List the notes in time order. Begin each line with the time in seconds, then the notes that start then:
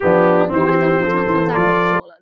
0.00 F3 B3 D4 G4
0.47 E3 C4 C5
0.54 G4
0.99 F3 A4
1.26 E3
1.53 F3 F4 D5